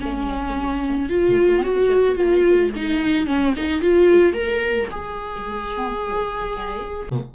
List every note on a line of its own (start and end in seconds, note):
0.00 1.09 C#4
1.09 1.63 F4
1.63 2.15 F#4
2.15 2.70 F4
2.75 3.26 D#4
3.26 3.54 C#4
3.56 3.81 D#4
3.81 4.33 F4
4.33 4.87 A#4
4.90 7.08 G#4